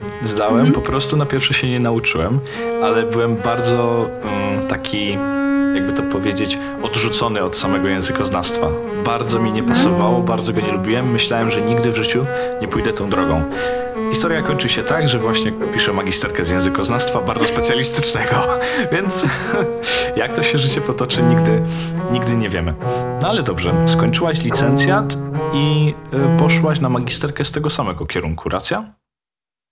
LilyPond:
\new Staff \with { instrumentName = "double bass" } { \time 4/4 \tempo 4 = 71 gis2. ais4 | b4 c'4 cis'2 | gis4 cis'8 c'8 ais8 gis8 fis8 f8~ | f8 fis8 gis8 ais4 b8 gis8 cis'8 |
b8 a8 fis8 b8 a8 gis4 cis'8 | b8 ais4 b4 fis8 ais8 b8 | ais8 gis8 e4 fis4 b,4 | e4 cis4 dis4 e4 | }